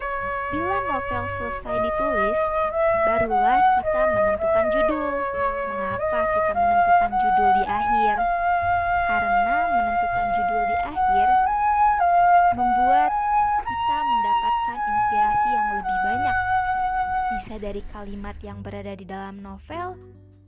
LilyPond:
\new Staff \with { instrumentName = "flute" } { \time 4/4 \tempo 4 = 110 cis''2. dis''4~ | dis''4 e''4 fis''4 dis''4 | e''8 dis''8 cis''2 dis''4 | f''4 fis''4 gis''4 f''4~ |
f''1 | fis''4 gis''4 f''4 fis''4 | gis''4 ais''2 gis''4~ | gis''4 fis''2. | }